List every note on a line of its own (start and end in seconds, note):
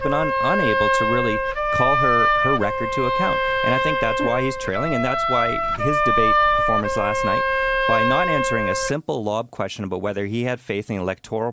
0.00 1.55 C5
1.55 2.59 D5
2.59 4.70 C5
4.73 5.78 E5
5.78 6.83 D5
6.83 8.91 C5